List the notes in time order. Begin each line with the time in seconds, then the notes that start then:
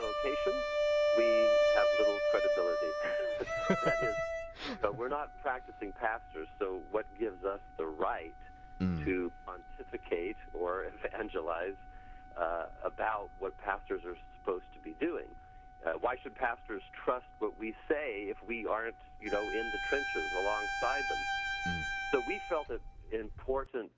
0.00 D5
3.45 E5
4.54 F#5
19.26 G5